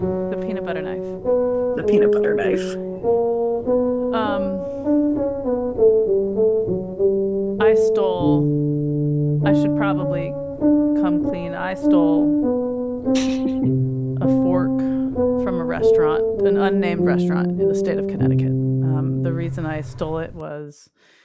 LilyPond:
\new Staff \with { instrumentName = "tuba" } { \time 4/4 \tempo 4 = 99 fis2 b4 gis4 | fis4 ais4 b4 cis'4 | d'8 cis'8 b8 a8 g8 a8 fis8 g8~ | g8 a4 d2 d'8~ |
d'8 cis'4 d'4 cis'4 d'8~ | d'8 b4 c'4 c4 c'8~ | c'4 b4 a4 g4 | f4 g4 c2 | }